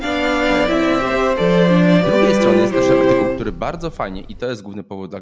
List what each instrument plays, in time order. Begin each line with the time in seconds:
0.00 cello B3, viola D4, violin D5 F5
0.67 cello C4, viola E4, violin E5
1.00 viola G4, violin C5
1.37 cello F3, viola A4, violin D5
1.69 viola D4
2.02 cello G3, viola G4, violin B4
2.39 viola F4
2.70 cello C3, viola E4, violin G4 C5